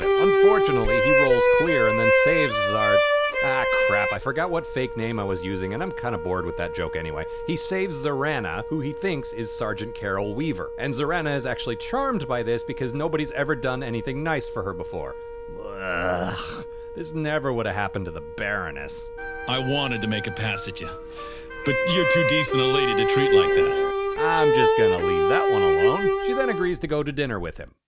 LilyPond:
\new Staff \with { instrumentName = "violin" } { \time 4/4 \tempo 4 = 72 g'4 c''8 b'8 c''4 d''4 | c''4 ais'2.~ | ais'1~ | ais'1~ |
ais'1~ | ais'1~ | ais'2 c''4 g'4~ | g'4 a'4 g'2 | }